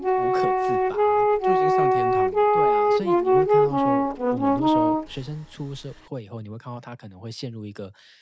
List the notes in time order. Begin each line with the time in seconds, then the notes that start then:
0.00 F#4
0.93 G#4
1.38 F#4
2.32 G#4
3.01 F4
3.22 F#4
3.45 G#4
3.67 C#4
4.17 B3
4.37 C#4
4.59 D#4